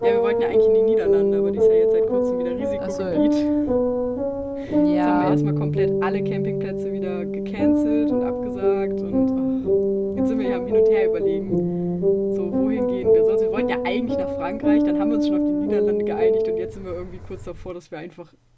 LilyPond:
\new Staff \with { instrumentName = "tuba" } { \time 4/4 \tempo 4 = 115 ais4 a4 g4 a4 | b4 cis'4 d'4 b4 | cis'4 d'4 d4 g4~ | g2~ g8 d'4 b8~ |
b8 g4 c'4 g4 c'8 | b8 a4 g8 f4 g4 | c'8 b8 a4 b4 cis'4 | d'2 gis4 a4 | }